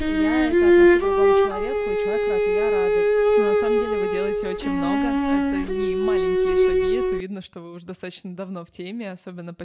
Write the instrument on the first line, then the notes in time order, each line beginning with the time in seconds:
viola
0.00 D#4
0.51 F4
1.00 G4
1.50 G#4
4.61 C#4
5.67 F#4